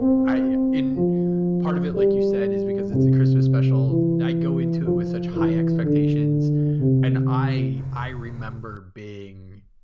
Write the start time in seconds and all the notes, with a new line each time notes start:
0.00 C4
0.96 F3
1.95 G3
2.92 C3
3.88 E3
4.86 F3
5.35 E3
5.82 D3
6.79 C3